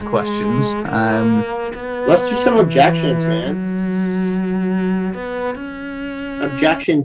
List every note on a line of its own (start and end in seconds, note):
0.00 0.86 G#3
0.87 1.73 A#3
1.74 2.56 B3
2.56 3.42 E3
3.44 5.14 F#3
5.14 5.55 B3
5.55 6.83 C#4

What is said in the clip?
questions. Um, Let's do some objections, man. Objection